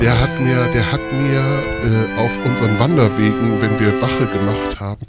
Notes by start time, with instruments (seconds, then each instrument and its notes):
0.00 cello E3, viola E4, violin B4 G5
0.92 cello A3, violin C5 F#5
1.90 cello G3, viola D4, violin B4 G5
2.38 violin F5
2.86 cello C3, viola C4, violin G4 E5
3.81 cello C4
4.27 cello B3, viola D4